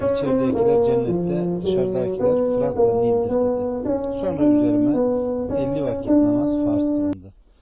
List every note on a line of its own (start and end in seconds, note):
0.00 0.25 C#4
0.25 0.53 C4
0.54 1.07 A#3
1.07 1.62 F3
1.64 2.19 F#3
2.19 2.74 B3
2.75 3.29 A#3
3.29 3.84 B3
3.85 4.38 C#4
4.38 4.93 D4
4.93 5.48 B3
5.49 6.04 C#4
6.07 7.13 D4